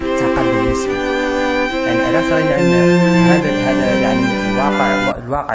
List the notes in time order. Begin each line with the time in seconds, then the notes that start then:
0.00 C4 E4 G4 C5
0.84 B3 D4 G5
1.69 C4 E4 C5
2.56 F3 F4 A5
3.01 E4
3.41 G3 D4 G5
3.86 C4
4.28 D4 B4
4.70 F5